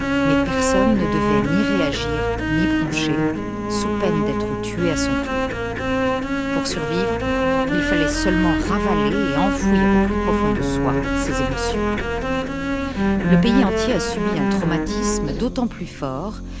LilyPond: \new Staff \with { instrumentName = "cello" } { \time 4/4 \tempo 4 = 125 cis'4 c'4 gis4 cis'4 | ais4 dis'4 dis4 gis4~ | gis2 cis'4 c'8 ais8 | c'4 cis'4 ais4 c'4 |
d'4 dis'4 gis4 cis'4 | g4 gis4 cis4 cis'8 c'8 | ais8 gis8 ais8 c'8 cis'4 g8 f8 | g8 a8 ais8 gis8 g8 dis8 gis4 | }